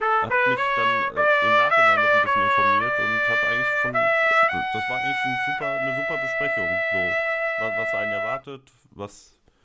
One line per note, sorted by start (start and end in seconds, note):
0.00 0.28 A4
0.30 0.57 B4
0.57 1.13 C#5
1.16 1.70 D5
1.70 1.96 E5
1.96 2.24 D5
2.25 2.80 C#5
2.80 3.92 D5
3.93 4.48 E5
4.48 5.60 F#5
5.61 8.41 E5